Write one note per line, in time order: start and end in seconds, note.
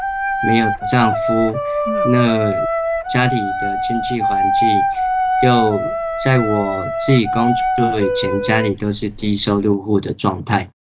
0.00 0.76 G5
0.79 1.13 F#5
1.13 1.51 E5
1.52 2.26 D5
2.26 3.02 E5
3.03 4.17 F#5
4.18 4.94 G5
4.94 5.70 F#5
5.70 7.22 E5
7.22 7.98 F#5
7.98 8.74 B4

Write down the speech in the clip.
没有丈夫，嗯，那家里的经济环境又。在我自己工作以前，家里都是低收入户的状态，